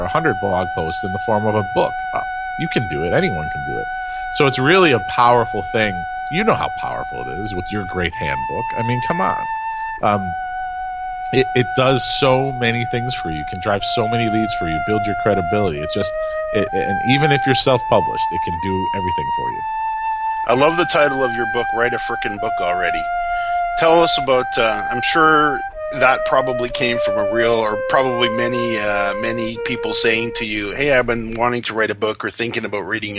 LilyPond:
\new Staff \with { instrumentName = "flute" } { \time 4/4 \tempo 4 = 63 fis''1~ | fis''1~ | fis''8 a''2 fis''4.~ | fis''2~ fis''8 f''4.~ |
f''8 dis''4 g''4 a''4 ais''8~ | ais''8 a''4 g''2 f''8~ | f''4. g''4. dis''4 | d''4 c''2 ais'4 | }